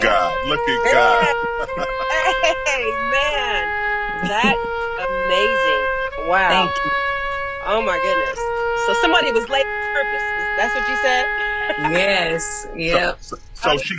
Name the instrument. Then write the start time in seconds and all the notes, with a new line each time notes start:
oboe
0.00 C5
0.55 A#4
1.67 C5
2.81 C#5
3.31 G#4
4.48 A#4
5.01 C5
6.11 C#5
7.79 C5
8.36 A#4
9.48 G#4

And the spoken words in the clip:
God. Look at God. hey, man. That is amazing. Wow. Thank you. Oh my goodness. So somebody was late on purpose. That's what you said? Yes. Yep. So, so, so she